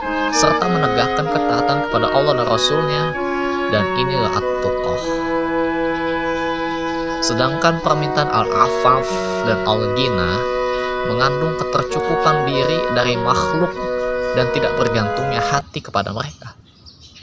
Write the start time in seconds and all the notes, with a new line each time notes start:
0.00 G#3 D#4 C5 G#5
0.31 A#3 D5
0.59 G#4 D#5 F#5
0.66 C4
1.23 D4 A#4 F5
1.88 D#4 F#4 D#5
2.51 B3 D#5 G#5
3.12 C#4 F4 C#5
3.75 F#3 F#4 A#5
4.38 B3 B4 D#5
4.99 E3 E4 G#5
7.19 E4
7.80 D#4 F#4 F#5
8.42 A#3 C#5 E5
9.05 F#3 A#4
9.68 B3 B4 D#5
11.88 A#3 C#5 F#5
12.49 B3 B4 D#5
13.11 F#3 A#4 C#5
13.73 B3 B4 D#5
14.35 A#3
14.99 G#3 G#4 F5